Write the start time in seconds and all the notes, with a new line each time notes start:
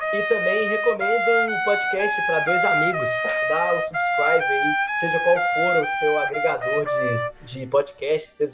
0.00 D#5
0.99 F5
1.47 F#5
1.97 G#5
2.46 F5
2.92 D#5
3.93 F5
4.40 G5
4.87 G#5
5.36 F5
5.82 G5
6.32 F5
6.60 D#5
6.85 D5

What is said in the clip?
E também recomendo o podcast para dois amigos. Dá o subscribe aí, seja qual for o seu agregador de, de podcast, seja o